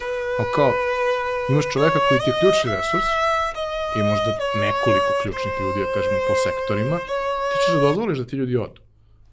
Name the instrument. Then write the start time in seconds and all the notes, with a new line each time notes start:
violin
0.00 B4
1.77 C#5
2.19 D#5
2.66 E5
3.54 D#5
4.39 C#5
5.32 C5
7.07 C#5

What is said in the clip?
Ali kao, imaš čoveka koji ti je ključni resurs, i možda nekoliko ključnih ljudi, ja kažemo, po sektorima, ti ćeš da dozvoliš da ti ljudi odu.